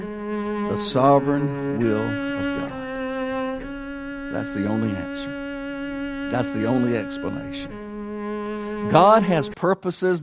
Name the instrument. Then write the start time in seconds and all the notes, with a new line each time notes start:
cello
0.00 G#3
0.90 C#3
1.82 C#4
2.69 C4
3.62 C#4
7.69 G#3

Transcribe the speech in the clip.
the sovereign will of God. That's the only answer. That's the only explanation. God has purposes